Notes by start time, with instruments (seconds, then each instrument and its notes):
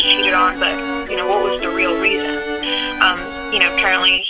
0.00 cello B3, viola D4, violin B4 G5
0.53 cello A#3, viola C#4, violin C#5 F#5
1.06 cello B3, viola F#4, violin B4 D5
1.58 cello C#4, viola E4, violin A4 E5
2.09 cello D4, viola D4, violin F#5
2.63 cello B3, violin B4 G5
3.15 cello A#3, viola C#4, violin C#5 F#5